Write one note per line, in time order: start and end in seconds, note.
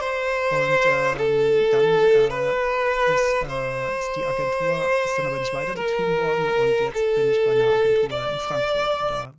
0.00 1.15 C5
1.17 2.29 A4
2.29 3.45 B4
3.48 5.75 C5
5.75 6.90 A#4
6.93 8.09 A4
8.10 9.25 D5